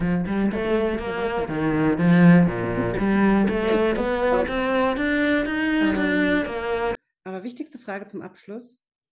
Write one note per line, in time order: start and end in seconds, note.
0.00 0.25 F3
0.26 0.51 G3
0.51 0.98 A3
0.98 1.48 A#3
1.48 1.97 D#3
1.97 2.47 F3
2.47 2.96 A#2
2.98 3.47 G3
3.49 3.96 A3
3.96 4.45 B3
4.48 4.97 C4
4.97 5.45 D4
5.45 5.95 D#4
5.95 6.45 D4
6.45 6.95 A#3